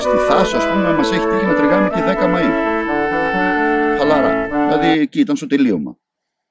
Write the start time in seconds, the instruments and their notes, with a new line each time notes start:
0.00 bassoon B3, clarinet F#4, oboe B4, flute D5
0.26 bassoon A3
0.50 bassoon G#3, clarinet E4, flute E5
0.75 flute D5
0.97 bassoon A3, flute C#5
1.20 oboe A4
1.43 bassoon B3, clarinet D4, flute D5
1.67 oboe G#4
1.89 bassoon A3, clarinet C#4, oboe A4, flute E5
2.15 bassoon B3, clarinet D4
2.38 bassoon C#4, clarinet E4
2.64 bassoon A3
2.86 bassoon D3, flute F#5
3.07 bassoon E3, clarinet D4
3.20 clarinet C#4
3.32 bassoon F#3, clarinet D4
3.54 bassoon A3
4.00 bassoon A2, clarinet C#4, flute E5
4.48 bassoon D3, clarinet D4, flute F#5
4.74 clarinet C#4